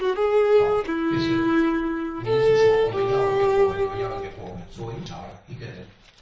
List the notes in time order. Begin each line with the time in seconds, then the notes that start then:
0.00 F#4
0.15 G#4
0.87 E4
2.24 A4
2.92 G4